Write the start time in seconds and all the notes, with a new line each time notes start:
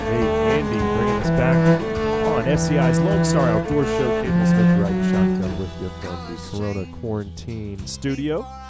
0.00 A3
0.60 G#3
1.23 E3
1.80 A3
2.45 E3
3.64 A3
4.25 F3
4.88 F#3